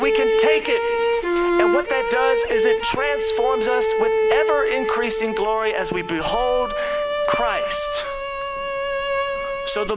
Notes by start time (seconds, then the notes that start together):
0.00 A4
0.63 A#4
1.23 F4
1.85 A#4
2.50 A4
2.79 A#4
2.95 A4
6.20 D5
8.03 C#5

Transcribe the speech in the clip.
we can take it. And what that does is it transforms us with ever increasing glory as we behold Christ. So, the